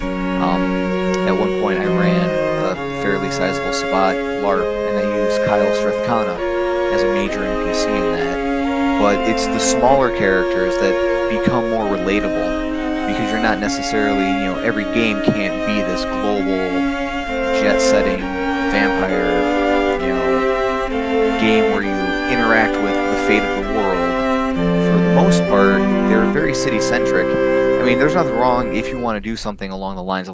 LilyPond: <<
  \new Staff \with { instrumentName = "violin" } { \time 4/4 \tempo 4 = 66 cis''2 dis''4 f''4~ | f''4 dis''2 cis''4 | dis''4 f''2 cis''4~ | cis''4 dis''4 fis''4 f''4 |
dis''2 f''2 | g''4 f''4 e''4 f''4 | g''4 f''4 e''4 d''4~ | d''4 c''2. | }
  \new Staff \with { instrumentName = "violin" } { \time 4/4 ais'2 c''4 cis''4~ | cis''4 c''2 ais'4 | gis'4. ais'8 c''4 ais'4~ | ais'4 gis'2.~ |
gis'2. c''4 | ais'4 gis'8 g'4. a'4 | g'2. a'4 | g'8 f'8 e'2. | }
  \new Staff \with { instrumentName = "viola" } { \time 4/4 cis'4 fis'2 gis'4~ | gis'2. f'4 | dis'4 cis'4 c'4 f'4~ | f'4 dis'2 cis'4 |
dis'2 cis'4 c'4 | cis'4 d'4 c'2 | d'2 c'2 | b4 g2. | }
  \new Staff \with { instrumentName = "cello" } { \time 4/4 fis2 f8 dis8 cis4 | cis'4 gis2 ais4 | c'4 cis'4 a4 ais4~ | ais4 c'2 cis'4~ |
cis'4 c'4 cis'4 a4 | ais4 b4 c'4 a4 | b2 c'4 f4 | g4 c2. | }
>>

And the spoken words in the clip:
Um, at one point, I ran a fairly sizable Sabbat LARP, and I used Kyle Strathcona as a major NPC in that. But it's the smaller characters that become more relatable because you're not necessarily, you know, every game can't be this global jet setting vampire, you know, game where you interact with the fate of the world for the most part they're very city centric i mean there's nothing wrong if you want to do something along the lines of